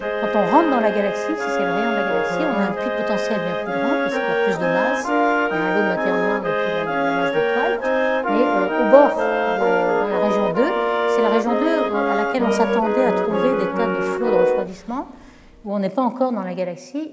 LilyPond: <<
  \new Staff \with { instrumentName = "clarinet" } { \time 4/4 \tempo 4 = 131 dis''2. f''4~ | f''2 dis''2 | f''4 g''4 gis''4 f''4 | g''4 gis''4 dis''4 f''4 |
g''4 gis''4 f''4 g''4 | f''2 dis''4 d''4~ | d''4 dis''4 f''4 dis''8 cis''8 | b'4 cis''8 b'8 ais'4 b'4 | }
  \new Staff \with { instrumentName = "clarinet" } { \time 4/4 c''2. cis''4~ | cis''2 c''2 | cis''2 c''4 ais'4~ | ais'4 gis'4 c''4 cis''4~ |
cis''4 c''4 ais'2 | c''4 ais'8 gis'4. ais'4~ | ais'4 gis'2 ais'4 | gis'2 fis'2 | }
  \new Staff \with { instrumentName = "trombone" } { \time 4/4 gis'1~ | gis'1~ | gis'4 ais'4 dis'4 f'4 | dis'2 gis'2 |
ais'4 dis'4 f'4 dis'4~ | dis'4 d'4 dis'4 f'4~ | f'4 dis'4 cis'4 ais4 | dis'4 cis'2 b4 | }
  \new Staff \with { instrumentName = "bassoon" } { \time 4/4 gis2. cis4~ | cis8 dis8 f8 g8 gis2 | cis'4 c'16 ais8. c'4 d'4 | dis'4 c'4 gis4 cis'4 |
ais4 c'4 d'4 dis'4 | a4 ais4 b4 ais4~ | ais4 c'4 cis'4 g4 | gis8 fis8 f4 fis4 dis4 | }
>>